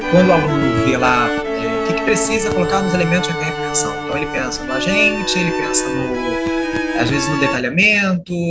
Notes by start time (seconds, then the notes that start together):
0.00 B3 D4 B4 G5
0.47 C#4 E4 A4 E5
0.98 D4 F#5
1.44 A3 C#4 E5
2.38 D3 D4 F#5
4.56 D4
4.67 F#4 D5 A5
5.14 D#4 B4
6.14 E4 G#5
6.62 D#4
7.09 C#4 C#5 A5